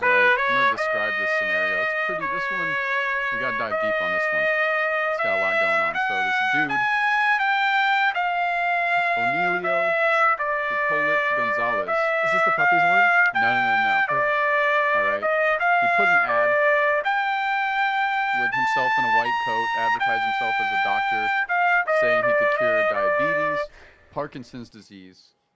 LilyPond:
\new Staff \with { instrumentName = "trumpet" } { \time 4/4 \tempo 4 = 81 b'8 cis''8 dis''2 cis''4~ | cis''4 dis''2 e''4 | fis''4 gis''4 g''4 f''4~ | f''4 e''4 d''2 |
e''4 f''4 g''4 d''4~ | d''8 dis''8 f''4 d''4 g''4~ | g''4 a''4 ais''4 g''4~ | g''4 f''8 dis''8 d''8 dis''8 d''4 | }